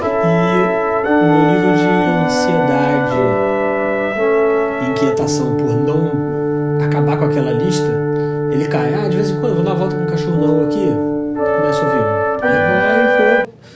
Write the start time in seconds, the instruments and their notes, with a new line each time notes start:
0.00 tuba C#4, trombone E4, horn A4, trumpet E5
1.04 trombone D4, tuba D4, trumpet F#5
2.05 tuba B3, horn B4
3.10 tuba G3, trumpet E5
4.14 tuba A3, trombone C#4, horn A4
5.15 tuba D3, trombone D4, trumpet F#5
10.34 tuba D4
11.35 tuba C#4, trombone A4, horn D5
12.41 tuba B3, trombone B4, trumpet G5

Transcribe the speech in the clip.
e o meu nível de ansiedade e inquietação por não acabar com aquela lista, ele cai. Ah, de vez em quando eu vou dar uma volta com o cachorro na rua aqui, começo a ouvir. um. Aí vou lá e vou